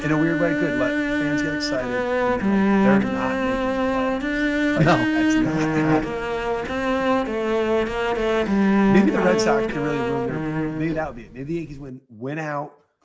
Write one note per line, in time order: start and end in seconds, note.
0.00 1.79 D4
1.79 2.39 B3
2.40 3.01 G3
3.02 4.21 C4
4.21 4.81 D4
4.83 5.44 D#4
5.44 6.03 D#3
6.03 6.63 A#3
6.68 7.26 C4
7.26 7.87 A3
7.87 8.15 A#3
8.15 8.46 A3
8.47 9.07 G3
9.08 9.69 A3
9.71 10.29 A#3
10.29 10.89 D#3